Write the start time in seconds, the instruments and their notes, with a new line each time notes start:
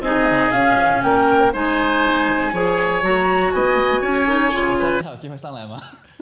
0.00 bassoon C4, clarinet D#4, oboe G#4, flute D#5
0.51 bassoon C#4, clarinet C#4, flute F5
1.02 bassoon A#3, oboe A#4, flute G5
1.52 bassoon G#3, clarinet D#4, oboe C5, flute G#5
2.52 bassoon F3, clarinet G#4, oboe C#5
3.02 bassoon F#3, clarinet F#4, flute A#5
3.51 bassoon B3, oboe D#5, flute G#5
4.01 bassoon C#4, oboe C#5
4.25 clarinet D#4
4.52 bassoon C#3, clarinet F4
4.79 oboe B4